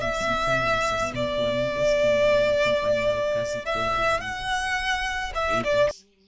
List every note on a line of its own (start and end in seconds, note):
0.00 1.12 E5
1.15 3.65 D5
3.65 4.20 E5
4.20 5.32 F#5
5.34 5.63 E5
5.64 5.91 D5